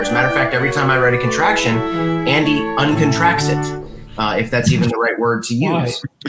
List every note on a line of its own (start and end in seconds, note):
0.00 0.50 B3
0.00 0.27 D4
0.00 0.49 D5
0.00 0.48 G5
0.28 0.52 E4
0.49 0.96 A#3
0.49 1.48 F#4
0.49 0.96 C#5
0.49 0.73 F#5
0.75 0.99 E5
0.96 1.20 B3
0.96 1.69 B4
0.96 1.47 D5
1.21 1.45 A3
1.47 1.71 G#3
1.47 2.88 E4
1.47 2.41 E5
1.69 1.94 F#3
1.69 1.92 A4
1.94 2.40 E3
1.94 2.40 G#4
2.40 2.87 A3
2.40 2.87 A4
2.40 2.85 C#5
2.85 3.35 A2
2.85 3.35 C#4
2.85 3.34 E4
2.85 3.80 A4
3.35 3.82 D3
3.35 3.88 D4
3.35 3.84 F#4